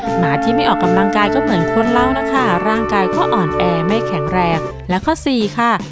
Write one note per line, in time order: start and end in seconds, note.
0.00 2.35 A3
0.00 0.59 C#4
0.00 4.71 A4
0.00 1.19 F5
0.59 1.77 D4
1.19 2.36 E5
1.80 2.35 C#4
2.35 4.70 D3
2.35 4.70 F#4
2.35 4.71 D5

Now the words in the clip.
หมาที่ไม่ออกกำลังกายก็เหมือนคนเล่านะคะ ร่างกายก็อ่อนแอไม่แข็งแรง และข้อ 4 ค่ะ